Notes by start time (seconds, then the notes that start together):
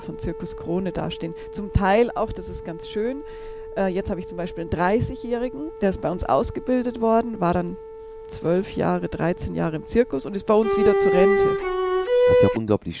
0.00 A4
10.62 G4
11.62 F#4
12.06 B4